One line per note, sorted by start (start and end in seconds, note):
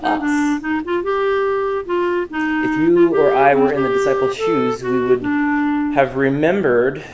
0.00 0.19 D#4
0.19 0.60 D4
0.60 0.81 D#4
0.84 1.03 F4
1.03 1.85 G4
1.85 2.27 F4
2.30 2.92 D#4
2.92 3.10 F4
3.10 3.50 G4
3.50 3.71 C4
3.73 4.36 G4
4.36 4.78 A4
4.80 5.19 F#4
5.19 6.03 D4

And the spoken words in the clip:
us. If you or I were in the disciples' shoes, we would have remembered